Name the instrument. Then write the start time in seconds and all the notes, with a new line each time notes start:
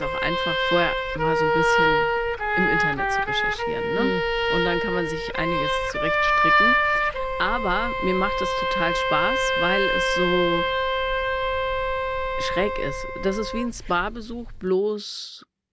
oboe
0.00 C5
1.18 A#4
2.39 G#4
2.96 G4
3.26 G#4
3.58 A#4
5.33 C5
5.93 D5
7.14 C5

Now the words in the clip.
auch einfach vorher mal so ein bisschen im Internet zu recherchieren. Ne? Und dann kann man sich einiges zurechtstricken. Aber mir macht es total Spaß, weil es so schräg ist. Das ist wie ein Spa-Besuch, bloß